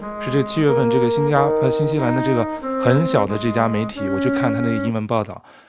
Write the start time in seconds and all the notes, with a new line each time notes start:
0.00 G#3
0.66 A#3
1.33 D#3
1.96 D#4
2.61 C4
3.27 G#3
3.95 C#4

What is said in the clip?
是这七月份这个新加呃新西兰的这个很小的这家媒体，我去看他那个英文报道，